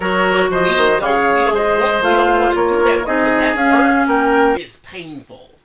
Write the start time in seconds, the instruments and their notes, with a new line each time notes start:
0.00 bassoon F#3, clarinet F#4, oboe A#4, flute C#5
0.49 bassoon F3, oboe C5, flute D#5
0.76 bassoon D#3
1.00 bassoon C#3, clarinet G#4, oboe C#5, flute F5
1.51 bassoon G#3, oboe C5, flute D#5
2.01 bassoon A3, clarinet F4, flute F5
2.55 bassoon A#3, oboe A#4, flute C#5
3.05 bassoon C4, clarinet D#4, oboe G#4, flute D#5
3.54 bassoon C#4, clarinet C#4, flute F5
4.06 bassoon A#3, oboe A#4, flute G5